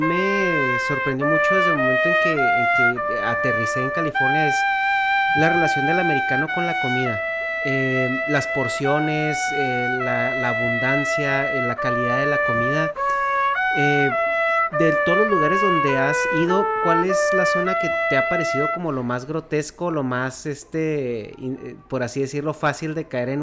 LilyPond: \new Staff \with { instrumentName = "trumpet" } { \time 4/4 \tempo 4 = 102 c''2 d''4 dis''4 | f''4 d''2 g''4~ | g''2. fis''4 | e''2. fis''4~ |
fis''4 e''2. | d''2 cis''4 fis''4 | e''4 d''4 cis''4 b'4 | a'4 d''4 e''2 | }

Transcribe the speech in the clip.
me sorprendió mucho desde el momento en que, en que aterricé en California es la relación del americano con la comida. Eh, las porciones, eh, la, abundancia, eh, la calidad de la comida de todos los lugares donde has ido, ¿cuál es la zona que te ha parecido como lo más grotesco, lo más, este, eh, por así decirlo, fácil de caer en